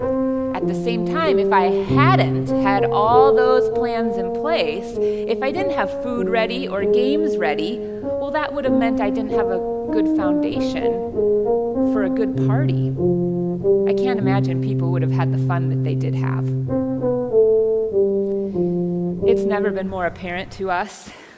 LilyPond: \new Staff \with { instrumentName = "tuba" } { \time 4/4 \tempo 4 = 97 c'4 f4 g4 c4 | c'8 ais8 a4 ais2 | gis4 cis'4 fis4 gis4~ | gis4 cis'4 c'4 ais4 |
dis'8 d'8 c'8 ais8 gis8 ais8 c'4 | c4 f4 g4 c4~ | c2. c'8 b8 | a4 g4 f4 g4 | }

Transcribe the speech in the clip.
At the same time, if I hadn't had all those plans in place, if I didn't have food ready or games ready, well, that would have meant I didn't have a good foundation for a good party. I can't imagine people would have had the fun that they did have. It's never been more apparent to us,